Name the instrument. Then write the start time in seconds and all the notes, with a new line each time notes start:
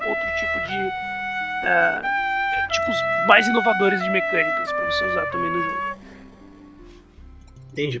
trumpet
0.00 E5
0.68 F#5
2.02 G5
2.69 E5
3.34 F#5
4.00 E5
4.66 D5
5.31 C#5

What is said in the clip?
outro tipo de. Uh, tipos mais inovadores de mecânicas para você usar também no jogo. Entendi.